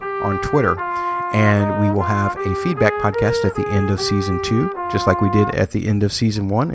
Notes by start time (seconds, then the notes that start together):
0.00 G4
0.77 F4
1.57 D#4
1.99 F4
2.35 G4
2.76 G#4
3.12 A#4
3.54 G#4
3.97 G4
4.75 F4